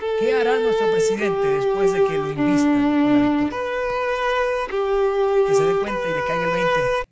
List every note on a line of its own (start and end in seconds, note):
0.00 1.18 A4
1.19 2.35 G4
2.35 3.50 D4
3.50 4.68 B4
4.71 5.86 G4
5.86 7.04 B4